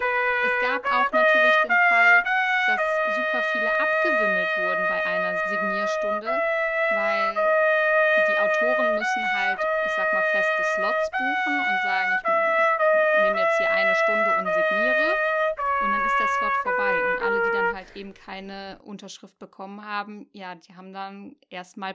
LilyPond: \new Staff \with { instrumentName = "trumpet" } { \time 4/4 \tempo 4 = 108 b'4. cis''8 dis''4 f''4 | fis''4 dis''2.~ | dis''2.~ dis''16 e''8.~ | e''4~ e''16 dis''2~ dis''8.~ |
dis''16 fis''4 dis''2~ dis''8. | fis''2 e''4 dis''4 | e''2 dis''2 | cis''2 b'4 ais'4 | }